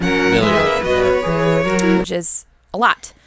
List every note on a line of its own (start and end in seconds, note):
0.00 0.40 F#3
0.00 0.41 C#4
0.00 0.40 A#4
0.00 0.41 F#5
0.40 0.60 G#3
0.40 0.83 G#4
0.40 1.63 B4
0.40 0.82 E5
0.60 0.81 A#3
0.83 1.24 B3
0.83 1.22 F#4
0.83 1.03 D#5
1.03 2.04 C#5
1.22 1.64 E3
1.22 1.63 G#4
1.63 2.04 F#3
1.63 1.81 F#4
1.63 2.04 A#4
1.81 2.02 E4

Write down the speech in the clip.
Million. Million. Yeah. which is a lot.